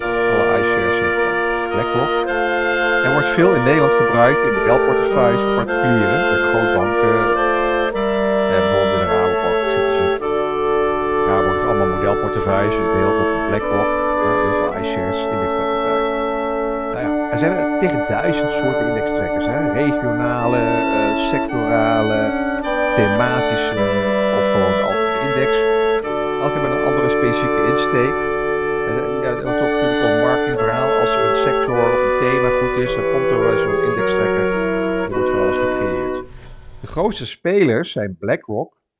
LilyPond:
<<
  \new Staff \with { instrumentName = "oboe" } { \time 4/4 \tempo 4 = 53 d''4. dis''8 f''4 d''4~ | d''8 dis''8 f''4 d''4 e''4~ | e''4 d''2 cis''4 | d''4 e''2 fis''4~ |
fis''2 a''4 fis''4 | g''8 fis''8 e''2 d''4~ | d''2 fis''4 e''4 | d''4 cis''2 b'4 | }
  \new Staff \with { instrumentName = "clarinet" } { \time 4/4 ais'2 c''4 ais'4~ | ais'4 c''4 ais'8 c''8 d''4 | cis''4 a'2.~ | a'8 gis'8 a'2.~ |
a'1 | d''2 cis''4 a'4~ | a'2 d''4 cis''4 | b'4. ais'16 gis'16 ais'4 fis'4 | }
  \new Staff \with { instrumentName = "horn" } { \time 4/4 f'1 | g'4 f'2 ais'4 | a'8 g'8 fis'2 e'4 | d'4 cis'2 d'4~ |
d'2 e'4 d'4~ | d'4 b'4 a'4 fis'4~ | fis'2 a'4. g'8 | fis'4 g'4 fis'8 e'8 dis'4 | }
  \new Staff \with { instrumentName = "bassoon" } { \time 4/4 ais,4 ais4 a4 ais4 | a8 g8 a4 ais8 a8 g4 | a4 d2 a4 | b4 a2 d'4 |
d4 d'4 cis'4 d'8 cis'8 | b8 a8 g4 a4 d4~ | d2 d'4 a4 | b4 e4 fis4 b,4 | }
>>